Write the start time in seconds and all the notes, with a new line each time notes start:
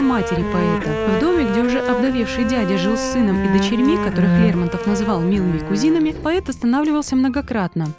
0.00 A#3
0.40 G#3
0.83 A3
1.24 A#3
1.65 B3
2.08 C4
3.30 G3
3.71 G#3
4.12 F3
4.53 A#3
5.32 D#3